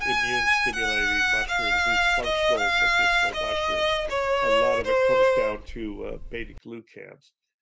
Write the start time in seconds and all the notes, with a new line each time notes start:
0.00 G#5
0.72 F#5
1.48 F5
2.24 D#5
2.57 F5
3.33 D#5
4.09 C#5
4.84 C5